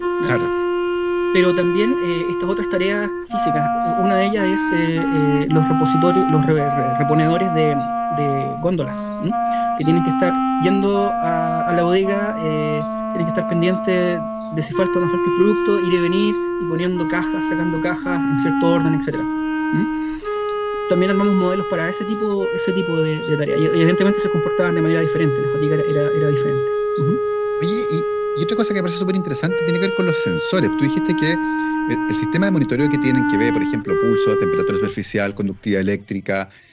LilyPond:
\new Staff \with { instrumentName = "clarinet" } { \time 4/4 \tempo 4 = 55 f'2. ais4 | dis'8 cis'8 c'4 ais2 | gis8 ais8 c'4 ais4 a4~ | a4. f'2 dis'8~ |
dis'8 cis'4 dis'4 gis'4.~ | gis'8 ais'4 gis'2~ gis'8~ | gis'2. ais'4 | dis'2 d'4 g'4 | }